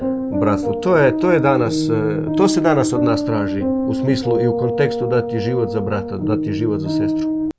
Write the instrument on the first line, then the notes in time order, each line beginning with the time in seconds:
tuba
0.00 C4
0.32 D4
0.63 A#3
0.96 D#4
1.62 D#3
2.26 D#4
2.94 D4
3.60 C4
4.23 A#3
6.19 D#3
6.84 D#4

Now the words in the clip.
bratstvu. To je, to je danas, to se danas od nas traži u smislu i u kontekstu dati život za brata, dati život za sestru.